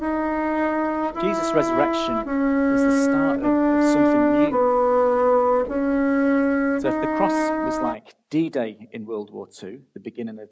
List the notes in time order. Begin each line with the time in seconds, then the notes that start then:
0.00 D#4
1.14 E4
2.25 C#4
3.41 D4
4.50 B3
5.68 C#4
6.83 D#4